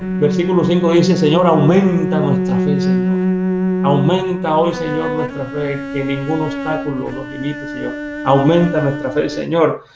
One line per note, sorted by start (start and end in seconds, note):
0.00 4.71 F#3
4.72 5.29 B3
5.29 7.05 C#4
7.10 9.42 D4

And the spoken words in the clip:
versículo 5, dice, Señor, aumenta nuestra fe, Señor. Aumenta hoy, Señor, nuestra fe, que ningún obstáculo nos limite, Señor. Aumenta nuestra fe, Señor.